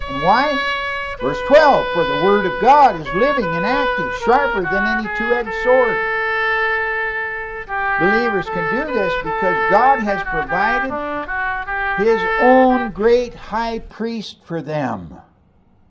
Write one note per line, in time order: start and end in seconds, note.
0.00 1.17 C#5
1.18 3.00 B4
3.04 3.41 C#5
3.41 4.20 B4
4.20 4.60 A#4
4.62 5.03 F#4
5.03 5.44 G#4
5.45 7.66 A4
7.67 8.45 G4
8.45 8.85 A4
8.87 9.24 B4
9.24 10.05 A4
10.05 10.24 G4
10.24 10.44 F#4
10.48 10.88 G4
10.88 11.26 D4
11.26 11.66 F#4
11.66 12.06 G4
12.06 12.66 A4
12.69 12.89 G4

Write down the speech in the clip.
And why? Verse 12. For the word of God is living and active, sharper than any two edged sword. Believers can do this because God has provided his own great high priest for them.